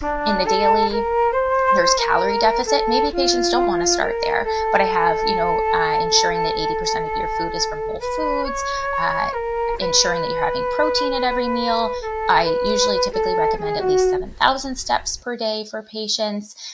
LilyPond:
\new Staff \with { instrumentName = "flute" } { \time 4/4 \tempo 4 = 135 d'4 a'4 ais'4 c''4~ | c''8 ais'4. a'4 f'4~ | f'4 ais'4 a'2~ | a'1~ |
a'2 b'4 cis''4~ | cis''4 ais'4 b'2~ | b'2. a'4 | b'4. a'4 gis'8 fis'4 | }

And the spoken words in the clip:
In the daily, there's calorie deficit. Maybe patients don't want to start there, but I have, you know, uh, ensuring that 80% of your food is from whole foods, uh, ensuring that you're having protein at every meal. I usually typically recommend at least 7,000 steps per day for patients.